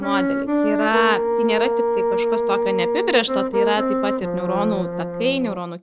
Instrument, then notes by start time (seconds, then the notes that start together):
bassoon
0.00 C#4
0.46 D4
0.91 A#3
3.26 C4
3.52 A#3
3.75 C4
4.21 F3